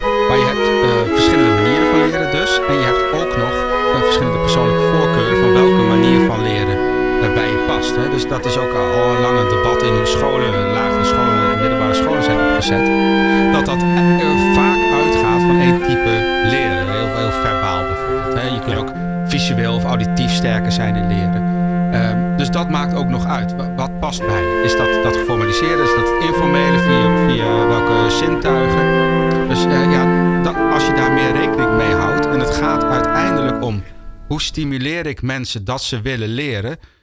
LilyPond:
<<
  \new Staff \with { instrumentName = "oboe" } { \time 4/4 \tempo 4 = 57 dis''4 e''4 fis''8 e''8 dis''4 | cis''2 b'2 | dis''2 e''4. fis''16 f''16 | g''4 a''2 g''4 |
e''4. f''2~ f''8~ | f''2. c''4 | d''4 c''4 ais'4 c''4 | a'4 g'4 f'4 e'4 | }
  \new Staff \with { instrumentName = "saxophone" } { \time 4/4 b'8 ais'8 gis'4 cis''4. b'8~ | b'4 ais'4 fis'2 | b'2. c''4 | ais'4 c''2.~ |
c''1~ | c''1~ | c''8 ais'4 a'8 f'4 g'4 | f'4 e'4. d'4 cis'8 | }
  \new Staff \with { instrumentName = "viola" } { \time 4/4 gis'8 fis'8 e'8 dis'8 fis'4. gis'16 a'16 | gis'4 fis'8 e'8 dis'2 | fis'2 b4 c'8 d'8 | e'4 f'2. |
g'2 a'2~ | a'2. f'4~ | f'4. dis'8 d'4 c'4~ | c'4 a2. | }
  \new Staff \with { instrumentName = "cello" } { \time 4/4 gis4 cis'8 b8 ais4 b4 | e4 fis4 b,2 | b4 a4 gis4 a4 | g4 f8 g8 a8 f8 c'4~ |
c'4 c4 f2~ | f2. a4 | ais4 f4 ais,4 e4 | f4 cis4 d4 a,4 | }
>>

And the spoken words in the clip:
Maar je hebt verschillende manieren van leren dus. En je hebt ook nog verschillende persoonlijke voorkeuren van welke manier van leren bij je past. Hè? Dus dat is ook al een lang een debat in hoe scholen, lagere scholen en middelbare scholen zijn opgezet. Dat dat uh, vaak uitgaat van één type leren. Heel, heel verbaal bijvoorbeeld. Hè? Je kunt ja. ook visueel of auditief sterker zijn in leren. Ehm, dus dat maakt ook nog uit. Wa- Wat past bij je? Is dat dat geformaliseerde? Is dat het informele? Via, via welke zintuigen? Dus eh, ja, dat, als je daar meer rekening mee houdt. En het gaat uiteindelijk om hoe stimuleer ik mensen dat ze willen leren.